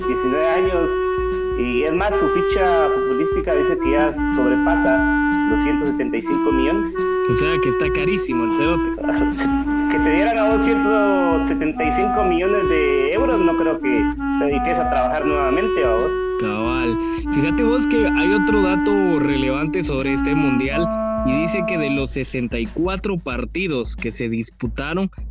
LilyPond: \new Staff \with { instrumentName = "clarinet" } { \time 4/4 \tempo 4 = 87 fis'2. g'4~ | g'4 fis'8 e'8 d'2~ | d'4 e'4 fis'2 | e'4 d'8 cis'8 d'4 cis'4~ |
cis'4 b4 fis'4 e'4 | d'8 cis'8 b4 fis'2 | e'4 d'2.~ | d'4 cis'4 a2 | }